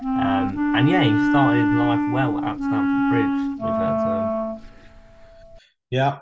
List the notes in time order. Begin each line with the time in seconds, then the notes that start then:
0.00 C4
0.53 D4
2.56 C#4
3.57 A3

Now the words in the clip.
Um, and yeah, he started life well at Stamford Bridge, to be fair to him. Yeah.